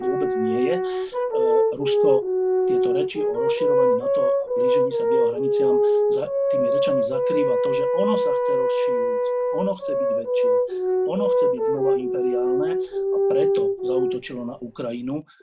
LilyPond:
\new Staff \with { instrumentName = "horn" } { \time 4/4 \tempo 4 = 135 fis'2~ fis'8 b'8 a'4 | gis'4 fis'2 gis'8 ais'8 | b'4 cis''4 b'4 ais'4 | gis'2 cis''2 |
b'1~ | b'2 cis''4 b'4 | fis'4 b'4 a'8 g'8 fis'4~ | fis'4 g'2 fis'4 | }